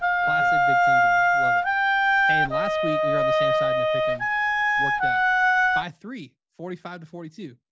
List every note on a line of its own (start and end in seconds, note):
0.00 1.63 F5
1.63 2.47 G5
2.49 4.16 D#5
4.19 4.99 G#5
4.99 5.83 F#5